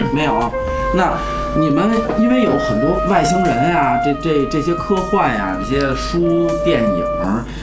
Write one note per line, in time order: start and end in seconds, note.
0.00 0.49 A#4
0.51 1.03 C5
1.05 2.07 D5
2.07 3.10 D#5
3.10 4.12 F5
4.12 6.19 D#5
6.21 7.24 D5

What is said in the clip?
没有。那你们因为有很多外星人啊、这这这些科幻呀、这些书、电影儿，